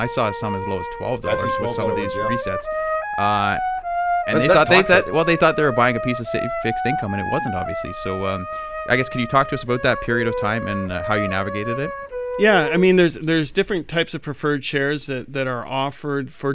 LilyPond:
\new Staff \with { instrumentName = "flute" } { \time 4/4 \tempo 4 = 149 ais'2. c''4 | ais'4 c''4 d''8 dis''4 gis''8~ | gis''8 fis''4 f''4 dis''4 f''8 | dis''8 cis''4 dis''2 e''8~ |
e''8 fis''4 gis''4 fis''8 e''8 dis''8~ | dis''1 | cis''4 b'4 cis''4 dis''4 | cis''2 b'4 ais'4 | }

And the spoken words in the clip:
I saw some as low as twelve dollars with some of these ones, yeah. resets. Uh, and That's- they that's thought they toxic. thought well they thought they were buying a piece of sa- fixed income and it wasn't obviously so um, i guess can you talk to us about that period of time and uh, how you navigated it Yeah, I mean, there's there's different types of preferred shares that, that are offered for